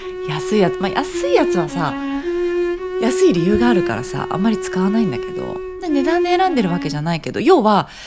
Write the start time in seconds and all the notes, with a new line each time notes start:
0.00 F#4
1.12 F4
1.67 C#4
2.22 F4
2.77 F#4
3.36 F4
3.92 F#4
5.88 F4
6.44 C#4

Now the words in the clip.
安いやつまあ安いやつはさ安い理由があるからさあんまり使わないんだけどで値段で選んでるわけじゃないけど要は